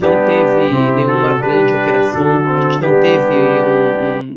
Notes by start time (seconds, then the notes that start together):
0.00 G3 B3 D4 G4
0.69 C3 C4 E4
1.06 F#4 A4
1.39 G3 D4 G4 B4
2.11 D3 F#4 A4
2.46 C4
2.80 G3 B3 D4 G4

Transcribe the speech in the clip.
não teve nenhuma grande operação, a gente não teve um, um,